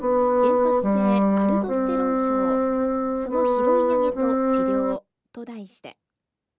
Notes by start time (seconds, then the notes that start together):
0.00 B3
0.82 G3
1.67 C4
3.29 B3
4.15 C4